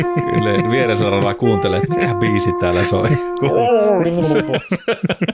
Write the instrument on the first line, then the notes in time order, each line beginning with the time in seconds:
saxophone
0.00 F4
1.40 G4
1.85 F4
3.65 A#3
4.16 D#4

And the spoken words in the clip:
Kyllä, vieressä radalla kuuntelee, että mikä biisi täällä soi.